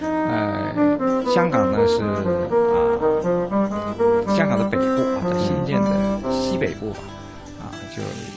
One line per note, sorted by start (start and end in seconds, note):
0.00 0.74 D#4
0.75 0.98 D4
0.98 1.23 C4
1.23 1.48 B3
1.51 1.75 C4
1.75 1.99 A#3
1.99 2.23 G#3
2.23 2.48 F3
2.49 2.99 A#3
2.99 3.22 D#3
3.22 3.47 F3
3.50 3.69 G3
3.69 3.94 G#3
3.98 4.22 A#3
4.25 4.71 G3
4.71 5.20 C4
5.20 5.70 F3
5.70 6.19 G3
6.21 6.71 C3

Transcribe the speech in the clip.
呃，香港呢是啊，香港的北部啊，在新建的西北部吧，啊，就